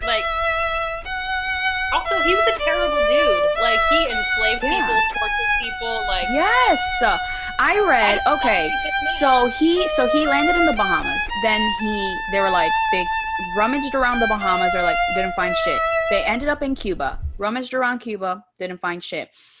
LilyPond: \new Staff \with { instrumentName = "violin" } { \time 4/4 \tempo 4 = 117 e''2 fis''2 | e''4 d''2 e''4 | fis''4 a''4 gis''4 fis''4~ | fis''2. g''4~ |
g''2. dis''4 | f''4 g''8 gis''8 ais''4 a''4~ | a''2.~ a''8 g''8 | f''2 e''2 | }